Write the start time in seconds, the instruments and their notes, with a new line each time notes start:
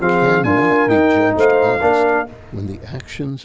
0.00 tuba F3, trombone C4, horn G#4, trumpet F5
0.43 tuba D4, trombone F4, horn A#4, trumpet G#5
0.87 tuba D#4, trombone D#4, trumpet G5
1.35 tuba A3, horn C5, trumpet F5
1.80 tuba A#3, trombone D4, horn A#4